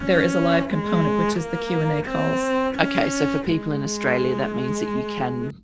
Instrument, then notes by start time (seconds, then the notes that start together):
cello
0.00 C#4
0.70 G#3
1.35 A#3
2.05 C4
2.74 C#4
3.46 G#3